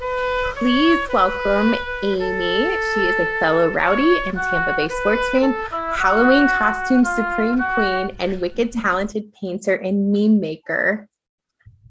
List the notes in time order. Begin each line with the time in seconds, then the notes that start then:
0.00 B4
0.55 C#5
1.08 B4
2.19 A4
3.78 C#5
4.34 F#4
4.89 B4
5.41 A4
5.71 E4
5.98 F#4
7.02 F4
7.58 F#4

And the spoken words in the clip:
Please welcome Amy. She is a fellow Rowdy and Tampa Bay sports fan, Halloween costume supreme queen, and wicked talented painter and meme maker.